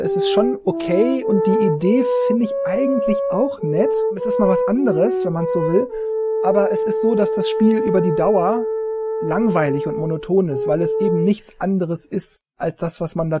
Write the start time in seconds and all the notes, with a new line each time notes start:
0.00 G4
0.64 E4
1.20 A4
1.80 B4
2.39 C#5
3.58 A4
4.16 B4
4.74 F#4
5.33 B4
5.89 A4
10.49 G#4
10.76 A4